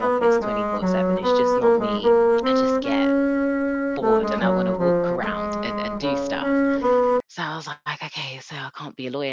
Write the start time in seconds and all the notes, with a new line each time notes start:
0.00 B3
0.20 A#3
0.41 G#3
0.81 F#3
1.21 B3
1.61 A#3
1.78 G#3
2.02 A#3
2.42 C4
2.82 C#4
4.01 A3
4.21 G#3
4.41 F#3
4.78 F3
5.22 G#3
6.00 C#3
6.40 C#4
6.81 B3